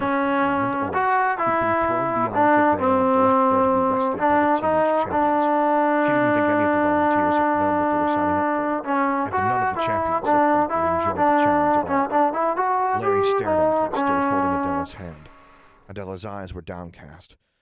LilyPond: \new Staff \with { instrumentName = "trombone" } { \time 4/4 \tempo 4 = 129 cis'2 fis'4 e'4~ | e'4 d'4 c'2~ | c'4 d'4 dis'4 d'4~ | d'1~ |
d'2. cis'4 | fis'4 e'4 d'4 e'4 | d'4. cis'8 d'8 e'8 fis'4 | g'4 dis'4 cis'2 | }